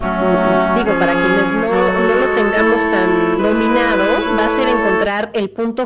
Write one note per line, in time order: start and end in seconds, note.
0.00 0.85 F#3
0.00 0.83 A3
0.00 0.85 C#4
0.00 0.85 F#4
0.83 1.69 F3
0.83 1.67 C#4
0.83 1.69 G#4
0.83 3.39 C#5
1.67 2.11 F#3
1.67 2.52 F#4
1.67 3.37 A4
2.11 2.54 G#3
2.54 3.37 A3
2.54 5.06 E4
3.37 4.22 G#3
3.37 4.62 B4
3.37 4.21 B4
4.21 5.06 A3
4.21 5.05 C#5
4.62 5.04 A4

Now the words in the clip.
digo, para quienes no, no, lo tengamos tan dominado, va a ser encontrar el punto